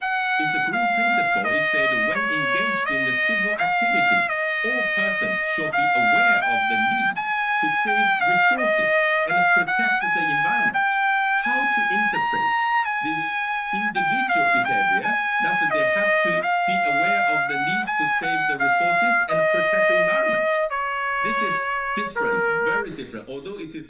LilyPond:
\new Staff \with { instrumentName = "trumpet" } { \time 4/4 \tempo 4 = 84 fis''4 f''4 dis''4 cis''4 | dis''4 f''4 dis''2 | f''4 g''4 gis''4 g''8 f''8 | dis''4 f''8 fis''8 gis''4 g''4 |
gis''4 ais''4 gis''4. g''8 | f''8 g''8 gis''4 dis''4 f''4~ | f''8 fis''8 gis''8 fis''8 f''4 dis''4~ | dis''4 cis''2 ais'4 | }